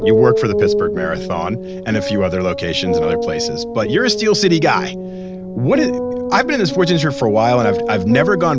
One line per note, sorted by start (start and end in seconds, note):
0.00 0.48 A3
0.48 0.92 G#3
0.92 1.87 F#3
1.90 2.84 C#4
2.84 3.80 A#3
3.81 4.74 G#3
4.74 5.69 F#3
5.73 6.67 B3
6.67 7.61 C#4
7.61 8.08 A#3
8.08 8.56 B3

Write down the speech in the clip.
You work for the Pittsburgh Marathon and a few other locations and other places. But you're a Steel City guy. What is, I've been in the sports industry for a while, and I've I've never gone